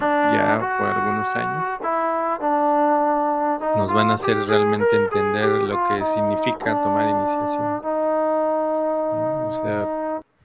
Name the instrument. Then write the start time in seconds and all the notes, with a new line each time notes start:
trombone
0.00 D4
0.60 F#4
1.82 E4
2.40 D4
3.60 D#4
3.88 F4
4.22 G4
4.48 G#4
4.79 A#4
5.11 G#4
5.40 G4
5.70 F4
5.98 D#4
6.64 D4
7.82 D#4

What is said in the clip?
ya por algunos años, nos van a hacer realmente entender lo que significa tomar iniciación. O sea,